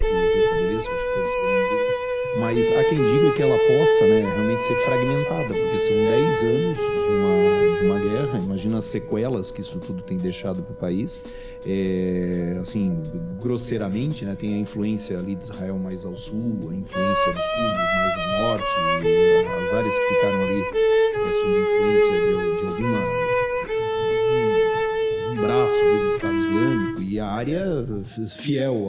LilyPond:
\new Staff \with { instrumentName = "violin" } { \time 4/4 \tempo 4 = 71 a'4 b'2 a'8 gis'8 | a'4 b'4. a'4. | gis'2 b'2~ | b'1~ |
b'1 | cis''8 dis''8 e''8 dis''8 cis''8 a'8 b'4~ | b'8 a'8 gis'2 b'4 | a'2 gis'4 e'4 | }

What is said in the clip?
se restabeleça, acho que todos queremos isso, mas há quem diga que ela possa né, realmente ser fragmentada, porque são 10 anos de uma, de uma guerra, imagina as sequelas que isso tudo tem deixado para o país, é, assim, grosseiramente, né, tem a influência ali de Israel mais ao sul, a influência dos curdos mais ao norte, as áreas que ficaram ali é, sob influência de, de alguma... Um, um braço ali do Estado Islâmico e a área fiel